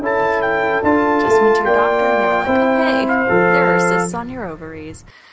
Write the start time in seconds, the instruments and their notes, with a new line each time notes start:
0.00 tuba C#4, trombone E4, horn A4, trumpet A5
0.41 trumpet G5
0.83 tuba D4, trombone F4, trumpet A5
1.27 tuba A3
1.64 tuba A#3, horn D5, trumpet G5
2.45 tuba C4, trombone E4, horn C5
3.07 trumpet F5
3.28 tuba F3, trombone A4